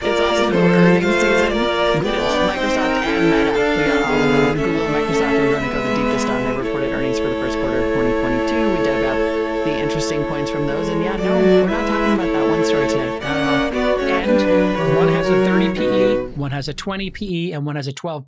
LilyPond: <<
  \new Staff \with { instrumentName = "violin" } { \time 4/4 \tempo 4 = 118 d''4 c''4 f''4 d''4 | g''2. f''4~ | f''4 e''2.~ | e''4 cis''2.~ |
cis''1~ | cis''2 d''4 e''4 | cis''2 fis''4 d''8 cis''8 | b'4 cis''2 b'4 | }
  \new Staff \with { instrumentName = "violin" } { \time 4/4 ais'4 a'4 c''4 ais'4 | d''4 c''8 ais'8 a'2 | gis'4 a'2 b'4~ | b'4 a'2.~ |
a'1~ | a'2. b'4 | a'2 d''4 fis'4 | b'2 ais'4 fis'4 | }
  \new Staff \with { instrumentName = "viola" } { \time 4/4 f'1~ | f'8 d'8 dis'4 e'4 d'8 cis'8 | b4 cis'8 d'8 cis'4 b4~ | b4 e'2.~ |
e'1~ | e'2 fis'4 e'4~ | e'2 cis'4 b8 cis'8 | d'4 g'4 fis'8 e'8 dis'4 | }
  \new Staff \with { instrumentName = "cello" } { \time 4/4 ais4 f4 a4 ais4 | b4 c'4 cis'4 d'4 | d4 a2 gis4~ | gis4 a2.~ |
a1~ | a4 gis4 fis4 gis4 | a2 ais4 b8 a8 | g8 fis8 e4 fis4 b,4 | }
>>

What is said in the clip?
It's also earnings season. Google. Microsoft, and Meta. We got all of them. Google and Microsoft we're going to go the deepest on. They reported earnings for the first quarter of 2022. We dug up the interesting points from those. And yeah, no, we're not talking about that one story today. Not at all. And one has a 30 PE, one has a 20 PE, and one has a 12